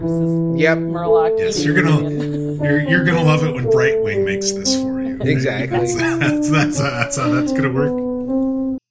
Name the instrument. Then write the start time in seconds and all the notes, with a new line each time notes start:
tuba
0.00 E3
1.04 A3
1.55 D3
2.60 D4
2.85 C4
3.08 B3
3.64 A3
4.12 G3
4.65 C4
5.22 C3
5.71 F4
5.96 E4
6.22 D4
6.74 C#4
7.22 D4
7.46 C4
7.75 B3
8.27 C4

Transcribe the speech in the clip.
there's this yep Murloc yes, eating you're gonna you're you're gonna love it when Brightwing makes this for you. Right? Exactly. That's that's that's, uh, that's how that's gonna work.